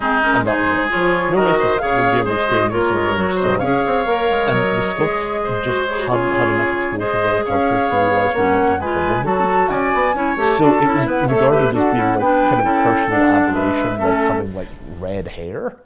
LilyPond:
<<
  \new Staff \with { instrumentName = "flute" } { \time 4/4 \tempo 4 = 133 gis'8 ais'8 c''4 cis''4 dis''4 | f''4 dis''4 cis''4. dis''8 | f''2 dis''2~ | dis''4 cis''2~ cis''8 dis''8~ |
dis''8 f''2 fis''4 gis''8~ | gis''8 a''4 gis''4. a''4~ | a''16 e''16 fis''8 e''4 fis''4 g''4~ | g''4 fis''4 e''2 | }
  \new Staff \with { instrumentName = "oboe" } { \time 4/4 dis'4 gis'2 ais'8 c''8 | cis''4 c''4 ais'4. c''8 | cis''1 | c''4. gis'2 c''8~ |
c''8 cis''2. b'8~ | b'8 a'4 d''4 cis''4 a'8~ | a'8 b'8 cis''8 b'8 a'4 b'4 | a'2 b'4 a'4 | }
  \new Staff \with { instrumentName = "clarinet" } { \time 4/4 c'8 cis'8 dis'4 f'4 fis'4 | gis'4. fis'8 f'4 fis'4 | gis'4 ais'2 gis'4~ | gis'8 fis'8 gis'16 fis'16 f'2 gis'8~ |
gis'2~ gis'8 cis'4 f'8~ | f'8 fis'2 e'8 g'8 fis'8 | e'4 a'8 g'8 fis'8 e'8 d'4 | e'4 d'2 cis'4 | }
  \new Staff \with { instrumentName = "bassoon" } { \time 4/4 gis2 f4 dis4 | cis4 gis4 ais8 gis8 fis4 | cis'8 c'8 ais8 gis8 fis4 gis4~ | gis4. cis2 gis8~ |
gis8 cis'4 b4 ais4 gis8~ | gis8 fis4 cis'8 b8 cis'8 a8 d'8 | cis'8 b8 a4 d'8 cis'8 b4 | cis'4 d'4 gis4 a4 | }
>>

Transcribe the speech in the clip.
and that was it. No racism. Nobody ever experienced, it, nobody ever saw it. Um, the Scots just hadn't had enough exposure to other cultures to realise you were meant to have a problem with them. Oh. So it was regarded as being like kind of personal aberration, like having like red hair.